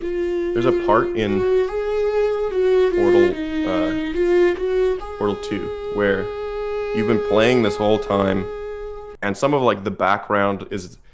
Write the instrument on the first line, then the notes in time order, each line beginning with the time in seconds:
viola
0.02 F4
1.27 F#4
1.68 G#4
2.51 F#4
2.91 F4
3.32 D#4
4.14 F4
4.56 F#4
5.00 G#4